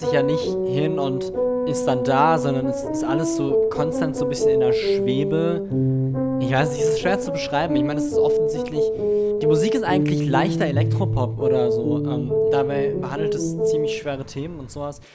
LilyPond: \new Staff \with { instrumentName = "tuba" } { \time 4/4 \tempo 4 = 137 b4 fis2 b4~ | b2 cis'8 dis'8 e'4 | a8 b8 c'8 b8 a4 g4~ | g4 c4 c'4 b8 a8 |
b8 cis'4 d'4 a4 b8 | a8 gis4 a4 d4 e8~ | e8 a,4. a4 d4 | a4 gis8 fis8 gis8 e8 a4 | }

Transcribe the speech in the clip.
sich ja nicht hin und ist dann da, sondern es ist alles so konstant so ein bisschen in der Schwebe. Ich weiß nicht, es ist schwer zu beschreiben. Ich meine, es ist offensichtlich. Die Musik ist eigentlich leichter Elektropop oder so. Ähm, dabei behandelt es ziemlich schwere Themen und sowas.